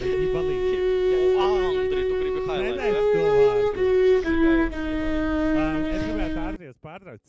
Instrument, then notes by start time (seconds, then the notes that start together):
viola
0.00 F#4
2.79 G#4
3.75 F#4
4.23 E4
4.70 D#4